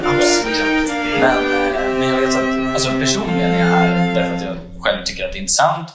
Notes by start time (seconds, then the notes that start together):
0.00 D4 F4 A#4 F5
0.44 D#4 G5
0.86 A#3 D4 F5
1.10 G#4
1.29 B3 G4 G5
1.75 C4 E5
2.59 C3
3.22 F3 A4 F5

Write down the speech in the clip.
privat. Liksom. Men, eh, men jag vet att alltså personligen är jag här därför att jag själv tycker att det är intressant.